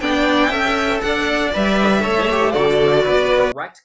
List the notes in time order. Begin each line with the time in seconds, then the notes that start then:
0.00 B3 D4 D5 G5
0.49 C#4 A4 E5
1.00 D4 D5 F#5
1.53 G3 B4 E5
2.01 A3 A4 C#5
2.30 G4
2.51 D3 F#4 A4 D5
3.03 B3 B4